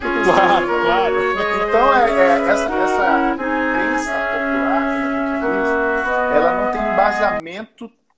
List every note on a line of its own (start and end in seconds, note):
0.00 0.31 C#4
0.00 1.02 F4
0.00 0.67 G#4
0.00 1.36 C#5
0.31 0.65 C4
0.67 1.33 A#3
0.67 1.01 A#4
1.02 1.34 F#4
1.02 1.67 C#5
1.33 2.01 G#3
1.33 2.68 G#4
1.33 2.03 D#5
1.67 2.01 C5
2.02 2.68 C#4
2.02 2.36 C#5
2.02 2.66 E5
2.37 2.70 B4
2.66 3.01 D#4
2.66 3.02 F#4
2.66 3.37 A#4
2.66 3.34 F#5
3.01 3.35 C#4
3.01 3.38 E4
3.37 4.04 C4
3.37 4.05 D#4
3.37 5.39 G#4
3.37 4.04 G#5
4.05 5.40 C#4
4.05 6.07 C#4
4.05 6.07 E5
5.39 6.03 A#3
5.39 6.73 F#4
6.03 6.70 B3
6.03 7.40 B3
6.03 6.74 D#5
6.73 7.40 G#3
6.73 7.40 G#4
6.73 7.08 E5
7.08 7.40 D#5